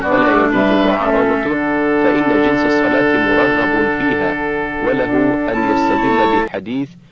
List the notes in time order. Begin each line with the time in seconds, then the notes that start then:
0.00 B3 D4 F#4 D5
0.30 A3
0.51 G3 B4 E5
0.99 A3 C#4 A4
1.47 D3 D4 F#5
5.05 D4
5.51 C#4 E4 A5
5.96 A3 C#5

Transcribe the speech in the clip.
فلا يجوز معارضته فإن جنس الصلاة مرغب فيها وله أن يستدل بحديث